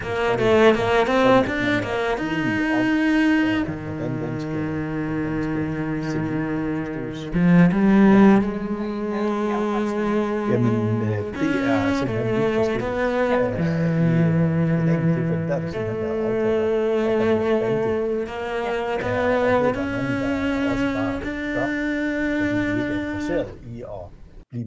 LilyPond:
\new Staff \with { instrumentName = "cello" } { \time 4/4 \tempo 4 = 82 ais8 a8 ais8 c'8 d'8 ais8 dis'4~ | dis'4 dis2.~ | dis2 f8 g4 gis8~ | gis2.~ gis8 cis'8~ |
cis'8 a4 b4 e4.~ | e4. a2~ a8~ | a4 ais4 b4 cis'4~ | cis'4 d'2. | }